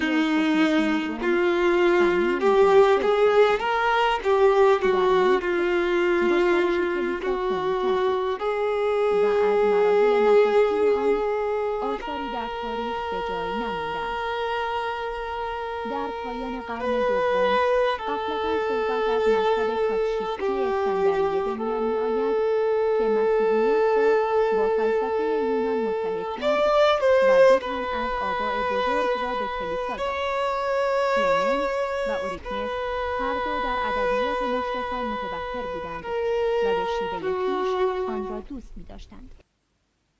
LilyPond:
\new Staff \with { instrumentName = "violin" } { \time 4/4 \tempo 4 = 50 dis'4 f'4 g'8 gis'8 ais'8 g'8 | fis'8 f'4. fis'4 gis'4~ | gis'2 ais'2~ | ais'2 b'4 a'4~ |
a'4 g'4 a'2~ | a'2 d''8 c''8 b'4~ | b'4 cis''2 b'4~ | b'2 ais'4 fis'4 | }